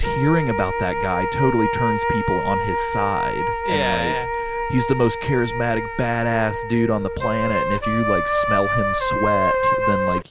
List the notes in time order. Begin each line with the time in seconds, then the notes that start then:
0.02 A#4
7.20 C5
7.81 D5
9.00 C5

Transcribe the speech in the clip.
hearing about that guy totally turns people on his side. And, like, yeah. He's the most charismatic, badass dude on the planet, and if you like smell him sweat, then like